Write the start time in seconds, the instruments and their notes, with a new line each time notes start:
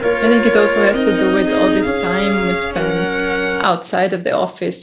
0.00 tuba A#3, cello F4, clarinet A#4, violin C#5
0.92 tuba C4, cello D#4, violin D#5
1.43 clarinet G#4
1.81 tuba C#4, cello C#4, violin F5
2.74 tuba F#3, clarinet A#4, violin F#5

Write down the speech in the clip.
I think it also has to do with all this time we spend outside of the office.